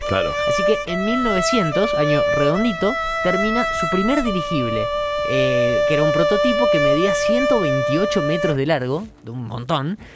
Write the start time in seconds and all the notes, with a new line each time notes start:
0.01 D5
0.87 E5
1.71 D5
2.55 E5
4.24 D5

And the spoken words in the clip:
Claro. Así que en 1900, año redondito, termina su primer dirigible, eh, que era un prototipo que medía 128 metros de largo, de un montón,